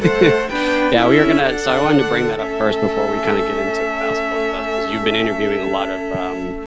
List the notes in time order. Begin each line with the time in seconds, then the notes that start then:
0.00 A3 A4 C5 F#5
0.48 B3 D4 B4 G5
0.93 C#4 E4 A4 E5
1.44 D4 F#5
1.94 D3
2.38 A3 C#4 E5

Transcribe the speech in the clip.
yeah, we are gonna. So I wanted to bring that up first before we kind of get into the basketball stuff because you've been interviewing a lot of, um,